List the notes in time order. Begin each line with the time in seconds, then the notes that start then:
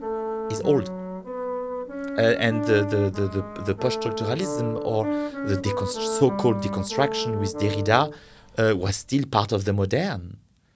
0.00 A3
0.61 F#3
1.23 B3
1.87 C#4
2.48 D4
3.12 G#3
3.77 A3
4.37 D3
5.00 D4
5.31 C#4
5.63 B3
5.93 A3
6.26 G3
6.89 A3
7.51 D3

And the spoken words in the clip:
is old. Uh, and the, the, the, the, the post-structuralism or the deconst- so-called deconstruction with Derrida uh, was still part of the modern.